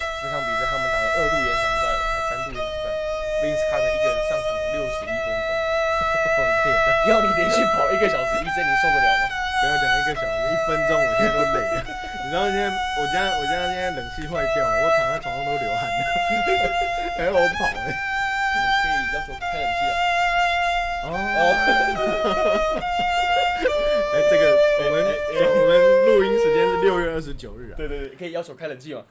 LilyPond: \new Staff \with { instrumentName = "violin" } { \time 4/4 \tempo 4 = 71 e''2. dis''4~ | dis''2 e''2~ | e''2 g''4 fis''4 | e''2 fis''2~ |
fis''4 e''4 f''2~ | f''8 g''16 gis''16 g''2 f''4~ | f''4 g''4 dis''4 f''4 | d''2 c''4 ais'4 | }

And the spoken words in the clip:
那场比赛他们打了二度延长赛吧，还三度延长赛，Vince Carter 一个人上场了六十一分钟，我的天呐！要你连续跑一个小时一针，你受得了吗？不要讲一个小时，一分钟，我现在都累了。你知道现在我家我家现在冷气坏掉，我躺在床上都流汗了，还 要我跑嘞。我们可以要求开冷气啊。哦，哦，哎，这个我们我们录音时间是六月二十九日啊，对对对，可以要求开冷气嘛？